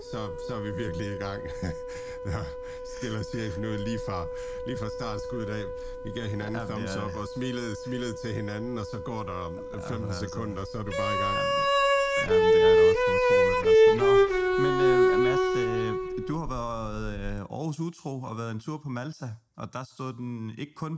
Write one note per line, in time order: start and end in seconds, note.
0.00 10.91 B4
10.91 12.28 C#5
12.28 12.95 A4
12.95 13.63 B4
13.63 13.97 A4
13.99 14.30 G4
14.30 16.35 F#4